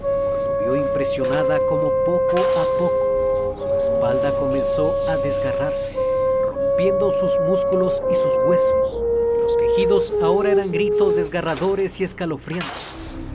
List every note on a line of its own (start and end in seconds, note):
0.00 1.19 C#5
1.19 3.56 C5
3.58 5.94 C#5
5.94 6.53 C5
6.53 8.01 C#5
8.01 8.90 C5
8.92 10.09 A#4
10.09 10.37 G#4
10.37 10.67 G4
10.69 11.28 G#4